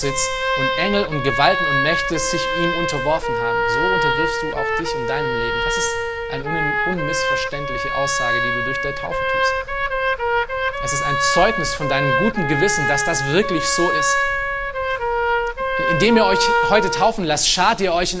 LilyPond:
\new Staff \with { instrumentName = "oboe" } { \time 4/4 \tempo 4 = 112 c''2 cis''2 | c''2 ais'2~ | ais'8 a'8 ais'2. | gis'4 c''4 cis''2~ |
cis''4 c''4 cis''8 c''8 ais'8 c''8 | cis''2 c''4 gis'4~ | gis'4 cis''2~ cis''8 c''8 | ais'4 c''4 ais'2 | }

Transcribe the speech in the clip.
sitzt und Engel und Gewalten und Mächte sich ihm unterworfen haben. So unterwirfst du auch dich und deinem Leben. Das ist eine unmissverständliche Aussage, die du durch der Taufe tust. Es ist ein Zeugnis von deinem guten Gewissen, dass das wirklich so ist. Indem ihr euch heute taufen lasst, schart ihr euch in